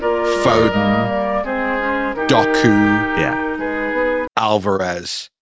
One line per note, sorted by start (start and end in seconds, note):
0.00 0.34 A#3
0.00 0.71 F4
0.00 1.43 A#4
0.00 0.71 D5
0.34 0.70 G#3
0.71 1.42 G3
0.71 1.44 A#3
0.71 1.06 D#5
1.09 1.45 D5
1.42 2.14 G#3
1.42 1.79 C4
1.42 2.15 G#4
1.42 2.14 C5
1.79 2.14 C#4
2.14 3.57 D#3
2.14 4.28 D#4
2.14 3.58 G4
2.14 3.57 A#4
3.57 3.92 G#3
3.57 4.28 G#4
3.57 4.28 B4
3.92 4.27 B3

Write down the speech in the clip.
Foden, Doku, yeah, Alvarez.